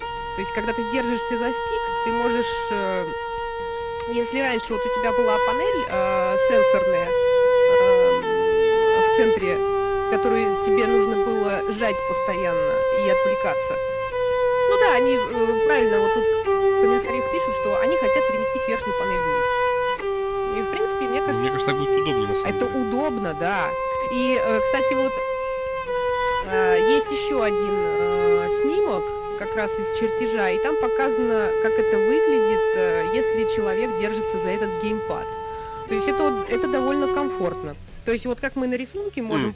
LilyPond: \new Staff \with { instrumentName = "violin" } { \time 4/4 \tempo 4 = 51 ais'1 | b'4 c''4 b'4 a'4 | g'2 c''2 | b'4 a'4 g'8 c''4. |
b'4 g'2. | c''2 b'8 a'8 gis'4~ | gis'4 a'2.~ | a'2~ a'8 g'8 fis'4 | }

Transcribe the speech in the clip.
То есть, когда ты держишься за стик, ты можешь э, если раньше вот у тебя была панель э, сенсорная в центре, которую тебе нужно было сжать постоянно и отвлекаться. Ну да, они э, правильно вот тут в комментариях пишут, что они хотят переместить верхнюю панель вниз. И в принципе, мне кажется, Мне кажется, так будет удобнее на самом это деле. удобно, да. И, э, кстати, вот э, есть еще один э, снимок, как раз из чертежа, и там показано, как это выглядит, э, если человек держится за этот геймпад. То есть это, это довольно комфортно. То есть вот как мы на рисунке можем Мгм.